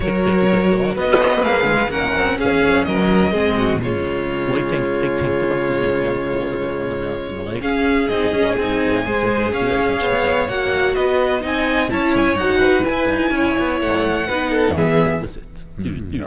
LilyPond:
<<
  \new Staff \with { instrumentName = "violin" } { \time 4/4 \tempo 4 = 126 cis''2 dis''4 f''4 | fis''4 f''4 dis''2 | cis''1~ | cis''1 |
f''4 dis''4 gis''2 | f''2 fis''4 dis''4 | gis''4 a''8 gis''8 fis''4 gis''4~ | gis''4 fis''2 e''4 | }
  \new Staff \with { instrumentName = "violin" } { \time 4/4 ais'2 b'2 | ais'4 gis'4 ais'4 gis'8 fis'8 | f'1~ | f'1 |
gis'2. c''4 | cis''2. b'4 | dis''4 cis''4. b'4. | cis''2 b'8 a'8 gis'4 | }
  \new Staff \with { instrumentName = "viola" } { \time 4/4 fis'2. gis'4 | cis'2. c'4 | gis1~ | gis1 |
cis'4 dis'8 cis'8 dis'4 gis'4~ | gis'2 fis'2 | dis'4 e'4 fis'4 e'4~ | e'2 dis'4 b4 | }
  \new Staff \with { instrumentName = "cello" } { \time 4/4 fis2 b4 ais8 gis8 | ais8 c'8 cis'4 fis4 gis4 | cis1~ | cis1 |
cis'4 c'8 cis'8 c'4 gis4 | cis'4 b4 ais4 b4 | c'4 cis'4 dis'4 e'8 dis'8 | cis'8 b8 a4 b4 e4 | }
>>